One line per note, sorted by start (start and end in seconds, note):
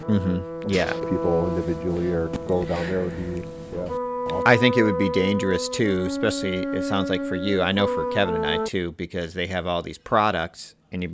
0.00 3.86 E3
3.86 5.80 B3
5.82 7.75 C#4
7.75 8.23 B3
8.23 8.68 A3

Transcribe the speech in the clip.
Mm-hmm. yeah, People individually or go down there would be, yeah. Awesome. I think it would be dangerous too, especially it sounds like for you. I know for Kevin and I too, because they have all these products, and you'd